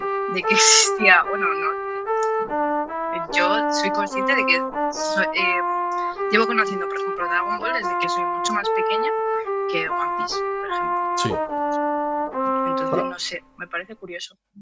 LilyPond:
\new Staff \with { instrumentName = "trombone" } { \time 4/4 \tempo 4 = 146 g'4 a'4 g'8 fis'8 g'4~ | g'4 a'4 d'4 e'4 | d'2 c'4. d'8 | dis'4 f'2 g'4~ |
g'4. f'4 e'8 f'4~ | f'4 a'2 g'4 | f'4 g'4 f'4. dis'8 | d'2 c'2 | }